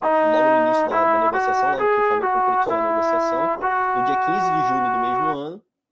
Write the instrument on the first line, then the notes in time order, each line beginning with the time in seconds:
trombone
0.02 D#4
0.91 E4
1.33 F#4
1.78 G#4
2.21 F#4
2.69 E4
3.62 F#4